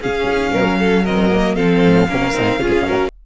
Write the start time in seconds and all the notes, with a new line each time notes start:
0.00 C#4 G#4 F5
0.52 F#3 A#4
0.79 A4
1.03 C4 A#4 D#5
1.31 A#3
1.55 F3 C4 A4 F5
2.08 A#3 C#4 A#4
2.33 C4 D#4
2.59 C#4 F4 G#4
2.84 F#4 A#4